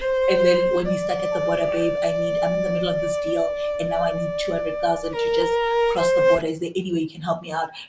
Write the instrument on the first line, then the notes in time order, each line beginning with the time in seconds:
violin
0.00 C5
0.84 D5
5.12 A#4
5.96 C5